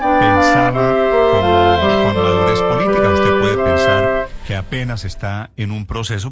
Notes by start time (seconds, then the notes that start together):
0.00 B3 D4 D5 G5
0.36 F5
0.72 C4 G4 C5 E5
1.10 A#3
1.40 A3 F4 F5
1.77 G3 G4 E5
2.12 F3 A4 D5
2.83 G3 G4 B4
3.51 C3 C5 E5